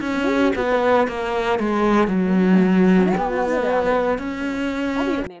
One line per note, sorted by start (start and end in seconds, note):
0.00 0.53 C#4
0.55 1.07 B3
1.07 1.59 A#3
1.59 2.07 G#3
2.07 3.12 F#3
3.17 4.18 B3
4.18 5.23 C#4